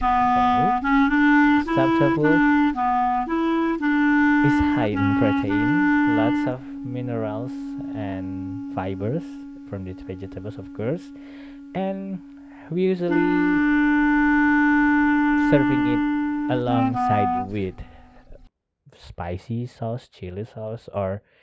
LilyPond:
\new Staff \with { instrumentName = "clarinet" } { \time 4/4 \tempo 4 = 110 b4. cis'8 d'4 e'4 | d'4 b4 e'4 d'4~ | d'4 cis'4 d'2 | cis'1~ |
cis'1~ | cis'1 | d'1~ | d'2~ d'8 c'8 b4 | }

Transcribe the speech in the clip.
Okay, stuffed tofu is high in protein, lots of minerals and fibers from the vegetables, of course, and we usually serving it alongside with spicy sauce, chili sauce, or